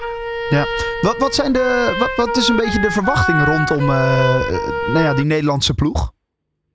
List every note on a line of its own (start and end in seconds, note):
0.00 1.50 A#4
1.54 2.25 C5
2.25 2.62 A#4
2.62 3.00 G#4
3.03 3.78 F#4
3.78 4.52 B4
4.52 5.24 A#4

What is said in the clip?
Ja, wat, wat, zijn de, wat, wat is een beetje de verwachting rondom uh, nou ja, die Nederlandse ploeg?